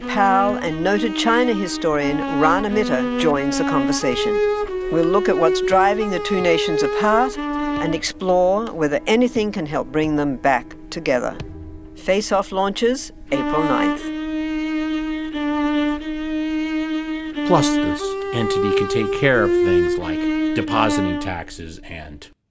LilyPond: \new Staff \with { instrumentName = "viola" } { \time 4/4 \tempo 4 = 90 b4 dis'2 cis'4 | b4 cis'4 gis'4 fis'4~ | fis'4 gis'2 d'4 | dis'1~ |
dis'1 | d'4 dis'2 d'4 | dis'2 d'4 g'4~ | g'4 f'4 dis'4 d'4 | }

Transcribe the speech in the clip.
pal and noted China historian Rana Mitter joins the conversation. We'll look at what's driving the two nations apart and explore whether anything can help bring them back together. Face Off launches April 9th. Plus, this entity can take care of things like depositing taxes and